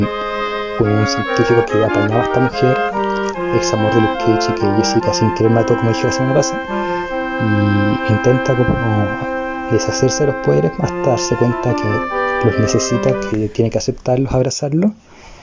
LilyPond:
<<
  \new Staff \with { instrumentName = "flute" } { \time 4/4 \tempo 4 = 144 dis''2 f''4 g''4 | gis''4 g''4 f''4 ais''4 | gis''4 g''4 f''4 g''4 | a''4 g''2. |
a''4 g''2.~ | g''1~ | g''2 a''2~ | a''4 g''4 dis''4 d''4 | }
  \new Staff \with { instrumentName = "oboe" } { \time 4/4 c''2 cis''2 | dis''8 f''8 dis''8 ais'8 c''4 ais'4 | c''2. ais'4 | c''1~ |
c''1~ | c''1~ | c''1 | d''2~ d''8 c''4 b'8 | }
  \new Staff \with { instrumentName = "clarinet" } { \time 4/4 gis'2. ais'4 | gis'8 f'8 g'4 gis'4 g'4 | f'4 e'4 f'4. e'8 | f'4 e'2. |
f'4 e'2.~ | e'1~ | e'2 f'2~ | f'4 g'2. | }
  \new Staff \with { instrumentName = "bassoon" } { \time 4/4 gis2 cis'4 c'8 ais8 | c'8 d'8 dis'4 gis4 g4 | f4 c'4 a4 g4 | f4 c'2. |
g8 f8 c'2.~ | c'1~ | c'2 f4 f'8 e'8 | d'8 c'8 b4 c'4 g4 | }
>>